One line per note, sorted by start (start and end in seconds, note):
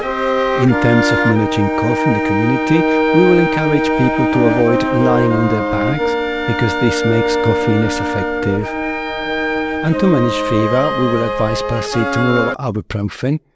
0.00 0.68 C4
0.00 0.68 G4
0.00 0.68 C5
0.00 0.66 D#5
0.67 1.35 D4
0.67 1.34 F4
0.67 4.63 A#4
0.67 1.33 F5
1.34 5.96 D#4
1.34 2.66 D#4
1.34 5.29 G5
2.68 3.99 D#3
4.00 4.31 D#4
4.31 4.64 D4
4.64 4.98 C4
4.64 5.95 C5
4.98 5.30 A#3
5.29 5.96 G#3
5.29 8.59 F5
5.96 8.59 A#3
5.96 8.60 D4
5.96 9.91 A#4
8.59 9.25 D#4
8.59 10.58 D#4
8.59 9.91 G5
9.25 9.90 D#3
9.90 11.88 G#3
9.90 11.89 C5
9.90 11.88 D#5
10.58 12.54 G#4
11.89 12.24 C#4
11.89 12.54 C#5
11.89 12.54 F5
12.24 12.54 C4